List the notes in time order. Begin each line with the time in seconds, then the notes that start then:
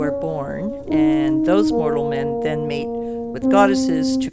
0.00 C#4
0.89 D#4
1.70 A#3
3.41 C4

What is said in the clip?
are born, and those mortal men then mate with goddesses to